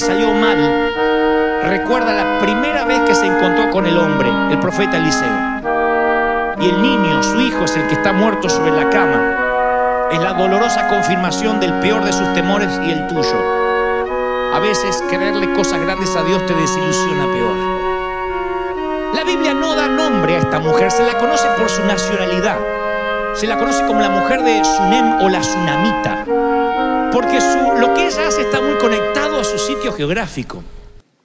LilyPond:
<<
  \new Staff \with { instrumentName = "flute" } { \time 4/4 \tempo 4 = 64 f''4 fis''4 f''2 | dis''1 | b'4 cis''4 dis''4 f''4 | fis''2. gis''4~ |
gis''4 ais''2.~ | ais''4 gis''4 fis''8 f''8 dis''4~ | dis''4 f''4 g''4 gis''4 | fis''4 f''4 dis''2 | }
  \new Staff \with { instrumentName = "oboe" } { \time 4/4 ais'2 b'4 ais'8 gis'8 | ais'4 gis'4 g'4 ais'4 | gis'4 fis'2 gis'4 | ais'2 cis''4 dis''4 |
cis''1 | dis''2 cis''2 | c''4 cis''8 c''8 ais'4 c''4 | ais'4 gis'8 ais'8 c''2 | }
  \new Staff \with { instrumentName = "clarinet" } { \time 4/4 d'4 dis'2 d'4 | dis'8 cis'8 c'4 ais4 dis'4~ | dis'4 cis'4 b2 | cis'2 fis'2 |
f'4 fis'2.~ | fis'4 gis'4 ais'2 | gis'2 dis'2 | cis'8 dis'8 f'8 g'8 gis'2 | }
  \new Staff \with { instrumentName = "bassoon" } { \time 4/4 ais4 dis4 gis4 ais4 | g4 gis4 dis4 g4 | gis4 ais4 b4 gis4 | fis2 ais4 b4 |
cis'4 fis2 fis'8 f'8 | dis'8 cis'8 c'4 ais8 gis8 fis4 | gis4 cis'4 dis'4 gis4 | ais8 c'8 cis'4 gis2 | }
>>